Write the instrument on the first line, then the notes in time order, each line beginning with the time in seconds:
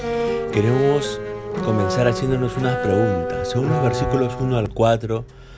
double bass
0.00 A#3
0.53 G#3
1.58 F#3
2.61 B3
3.65 B2